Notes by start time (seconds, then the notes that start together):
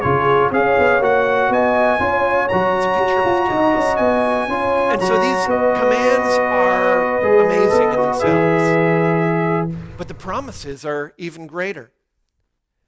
0.00 C#3 F4 G#4 C#5
0.51 C#4 G#4 C#5 F5
0.78 B3
0.99 A#3 F#4 F#5
1.49 B3 D#5 G#5
1.99 C#4 F4 C#5
2.48 F#3 F#4 A#5
2.98 F#4
3.25 F4
3.47 D#4 D#5
3.75 C#4
3.96 B3 G#5
4.47 C#4 F4 C#5
4.99 F#3 F#4 A#5
5.46 B3 B4 D#5
7.22 G#3 G#4
7.69 B3 A4
7.96 F#4
8.19 E3 G#4 E5